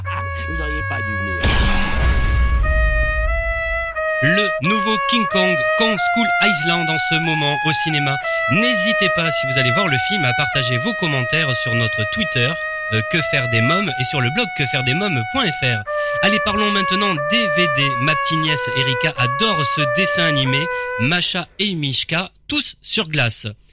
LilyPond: \new Staff \with { instrumentName = "trumpet" } { \time 4/4 \tempo 4 = 91 cis''1 | dis''4 e''4 dis''4 cis''4 | dis''4 f''4 fis''4 gis''4 | fis''8 e''8 dis''4 e''4 fis''4 |
dis''1 | e''4 fis''2. | d''4 cis''4 d''4 cis''4 | b'4 cis''4 d''4 b'4 | }